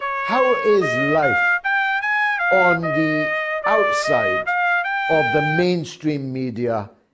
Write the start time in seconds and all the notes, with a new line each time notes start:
0.00 C#5
0.80 D#5
1.21 F5
1.63 G5
2.01 G#5
2.38 F5
2.82 D#5
3.62 D5
4.03 D#5
4.46 F5
4.84 G5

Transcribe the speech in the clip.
how is life on the outside of the mainstream media